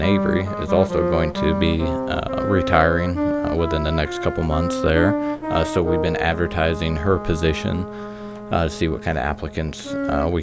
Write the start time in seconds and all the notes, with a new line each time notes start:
0.01 G3
0.44 G#3
0.67 G3
0.88 F3
1.33 G3
1.76 C3
2.26 C4
3.13 D4
3.57 E4
4.04 F4
4.48 C4
4.93 D4
5.41 D#4
5.82 D#3
6.26 G#3
9.83 C#4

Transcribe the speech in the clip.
Avery, is also going to be uh, retiring uh, within the next couple months there. Uh, so we've been advertising her position uh, to see what kind of applicants uh, we